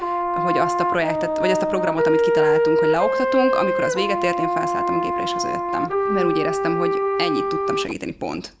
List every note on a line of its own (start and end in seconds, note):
0.00 0.98 F4
0.99 1.97 D#4
1.97 2.96 A#4
2.98 3.95 C5
3.95 5.90 F4
5.90 7.86 G4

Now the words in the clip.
hogy azt a projektet, vagy azt a programot, amit kitaláltunk, hogy leoktatunk, amikor az véget ért, én felszálltam a gépre, és hazajöttem. Mert úgy éreztem, hogy ennyit tudtam segíteni, pont.